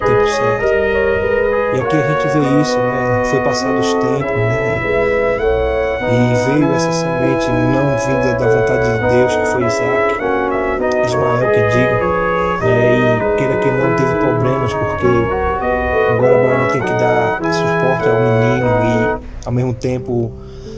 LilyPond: <<
  \new Staff \with { instrumentName = "trumpet" } { \time 4/4 \tempo 4 = 100 dis''2. cis''4 | dis''2. e''4~ | e''4 fis''2 gis''4~ | gis''2 fis''2 |
e''4 fis''8 e''8 dis''8 cis''8 dis''4 | cis''4 dis''4 b'2 | cis''2 dis''4 e''4 | fis''4 gis''4 fis''2 | }
  \new Staff \with { instrumentName = "horn" } { \time 4/4 b'8 cis''8 dis''8 cis''8 b'4 cis''4 | b'2 a'4 gis'8 a'8 | b'4 cis''4 b'2~ | b'4 cis''2 b'8 a'8 |
gis'4 fis'2 b'4~ | b'4 ais'4 gis'2~ | gis'4 ais'4 b'2 | a'4 gis'4 cis''4 b'8 a'8 | }
  \new Staff \with { instrumentName = "trombone" } { \time 4/4 gis'4 ais'4. gis'8 fis'4~ | fis'2. e'4~ | e'2 dis'4 e'4~ | e'2. dis'4 |
e'4 cis'4 dis'4 gis'4~ | gis'4 dis'2 e'4~ | e'8 dis'8 cis'8 fis'4. b8 cis'8 | dis'4 e'2 dis'4 | }
  \new Staff \with { instrumentName = "tuba" } { \time 4/4 gis4 g4 gis4 ais4 | b2 c'4 cis'4 | gis4 a4 b4 e4 | e'8 dis'8 cis'8 b8 a4 b4 |
cis'4 ais4 b8 ais8 gis8 fis8 | f4 g4 gis8 fis8 e8 dis8 | cis4 fis4 b8 a8 gis4 | fis4 e4 a4 b4 | }
>>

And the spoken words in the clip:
tempo certo. E aqui a gente vê isso, né? Foi passado os tempos, né? E veio essa semente não vinda da vontade de Deus, que foi Isaac, Ismael que diga, né? E queira que não teve problemas, porque agora Abraão tem que dar suporte ao menino e ao mesmo tempo